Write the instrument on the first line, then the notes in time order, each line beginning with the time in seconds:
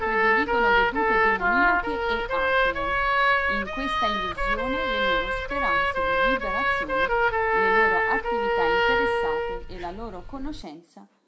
oboe
0.00 A4
0.46 A#4
0.94 A4
1.39 F4
1.83 A#4
2.29 C5
2.74 C#5
3.66 D#5
4.36 C#5
4.56 C5
5.49 C#5
5.94 C5
6.40 C#5
6.88 C5
7.08 A#4
7.31 A4
8.23 A#4